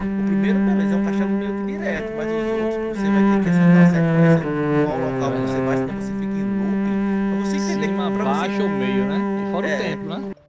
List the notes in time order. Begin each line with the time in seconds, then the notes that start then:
0.00 G3
1.98 A3
2.95 G3
3.45 F3
3.93 E3
4.43 D3
4.89 C3
5.89 G3